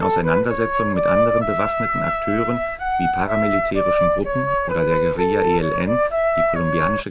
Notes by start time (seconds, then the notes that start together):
0.00 A4
0.23 B4
0.48 C#5
0.95 D5
1.40 E5
2.78 F#5
3.26 E5
3.74 D5
4.24 C#5
4.68 B4
5.16 A4
5.60 C#5
5.86 D5
6.10 E5
6.55 C#5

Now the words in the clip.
Auseinandersetzungen mit anderen bewaffneten Akteuren wie paramilitärischen Gruppen oder der Guerilla ELN die kolumbianische